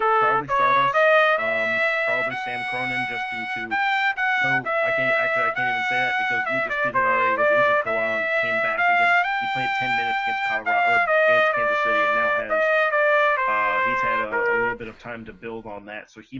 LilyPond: \new Staff \with { instrumentName = "trumpet" } { \time 4/4 \tempo 4 = 130 a'4 cis''4 dis''4 e''4~ | e''4 fis''2. | g''4 fis''4 e''2 | fis''2 e''8 d''8 c''4 |
d''4 e''2 f''4 | g''2. f''4 | dis''4 d''2 dis''4 | d''4 c''2 ais'4 | }